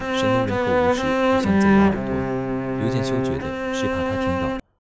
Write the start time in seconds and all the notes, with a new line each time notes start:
0.00 C4
0.49 B3
0.97 C4
1.43 G3
1.94 C3
3.40 C4